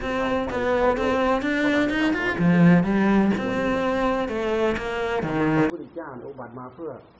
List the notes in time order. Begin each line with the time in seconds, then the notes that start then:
0.01 C4
0.50 B3
0.97 C4
1.42 D4
1.89 D#4
2.13 F4
2.38 F3
2.83 G3
3.37 C4
4.28 A3
4.77 A#3
5.23 D#3